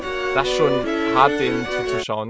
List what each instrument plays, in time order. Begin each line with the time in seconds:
0.00 cello A#3, viola F#4, violin C#5 F#5
0.43 cello B3, violin B4 D5
0.81 cello C#4, viola E4, violin A4 E5
1.22 viola D4, cello D4, violin F#5
1.43 cello C#4, viola E4
1.63 cello B3, viola F#4, violin D5
1.85 cello A3, violin C#5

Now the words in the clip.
das schon hart, den zuzuschauen.